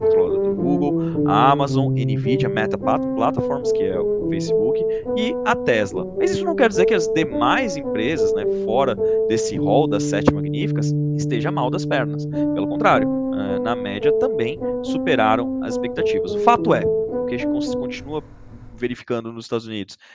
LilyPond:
\new Staff \with { instrumentName = "tuba" } { \time 4/4 \tempo 4 = 107 a8 g8 f8 e8 d4 c4 | g4 c'4 b8 a8 gis8 e8 | a4 b4. fis8 g4 | a4 d'8 cis'8 b8 a8 g4 |
a4 d2.~ | d2 d'4 c'4 | b4 a4 b8 c'4. | b8 a8 gis8 e8 a8 b8 d'8 b8 | }